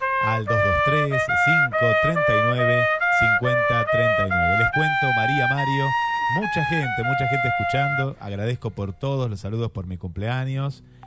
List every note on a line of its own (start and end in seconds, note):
0.00 0.43 C5
0.46 1.10 D5
1.10 1.28 D#5
1.28 1.70 F5
1.71 2.14 D#5
2.14 2.56 D5
2.57 2.99 D#5
2.99 3.42 F5
3.43 3.86 D5
3.86 4.28 D#5
4.29 4.72 F5
4.72 5.56 G5
5.56 6.41 A#5
6.41 6.82 G#5
6.82 7.03 F#5
7.03 8.09 F5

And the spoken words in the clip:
al 223 539 5039. Les cuento, María Mario, mucha gente, mucha gente escuchando. Agradezco por todos los saludos por mi cumpleaños